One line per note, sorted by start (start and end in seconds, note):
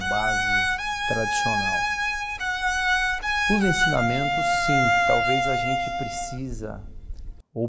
0.00 0.78 F#5
0.78 2.38 G#5
2.39 3.19 F#5
3.22 3.60 G#5
3.60 3.97 F#5
3.97 6.37 F5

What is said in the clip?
base tradicional. Os ensinamentos, sim, talvez a gente precisa ou